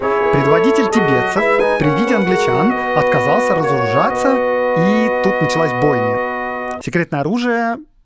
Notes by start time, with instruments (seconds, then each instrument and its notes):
0.00 tuba C#4, trombone E4, horn G#4, trumpet C#5
0.21 tuba B3
0.44 tuba A3, horn A4
0.91 tuba G#3, trombone F#4, trumpet D#5
1.13 tuba F#3
1.35 tuba G#3, trombone E4, horn B4, trumpet E5
1.59 trombone D#4, trumpet G#5
1.80 tuba A#3, trombone C#4, horn C#5, trumpet F#5
2.05 horn B4
2.25 tuba G#3, trombone F#4, horn A#4
2.49 tuba F#3
2.69 tuba B3, horn B4, trumpet D#5
3.59 tuba A#3, trumpet C#5, horn C#5
4.08 tuba B3, horn B4, trumpet D#5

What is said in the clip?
Предводитель тибетцев при виде англичан отказался разоружаться, и тут началась бойня. Секретное оружие